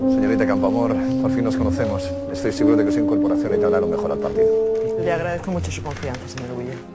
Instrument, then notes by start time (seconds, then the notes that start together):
tuba
0.00 C4
1.73 C#4
2.57 D4
3.45 G#3
4.34 A3